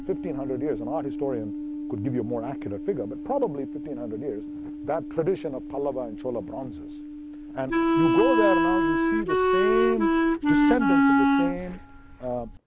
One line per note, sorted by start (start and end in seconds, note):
0.00 7.69 D4
7.69 9.23 E4
9.26 9.97 F#4
9.97 10.35 E4
10.42 10.77 D4
10.77 11.53 C#4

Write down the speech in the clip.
1500 years. An art historian could give you a more accurate figure, but probably 1500 years, that tradition of Pallava and Chola bronzes. And you go there now, you see the same descendants of the same uh,